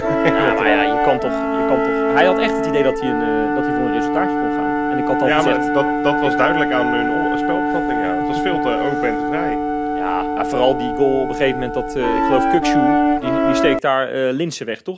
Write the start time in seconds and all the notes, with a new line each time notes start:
0.00 C#4 E4 A4 E5
0.60 D4 F#5
1.17 A3 C#4 E5
2.98 D3 D4 F#5
11.97 C#4 E4 A5
12.30 G5
12.60 D4 F#5
13.19 C#4 E4 E5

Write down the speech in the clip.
ja, maar ja, je kan, toch, je kan toch... Hij had echt het idee dat hij, een, dat hij voor een resultaatje kon gaan. En ik had al Ja, gezegd... maar dat, dat was duidelijk aan hun spelopvatting. Ja. Het was veel te open en te vrij. Ja, vooral die goal op een gegeven moment dat, eh, ik geloof Kukshu, die, die steekt daar eh Linsen weg, toch?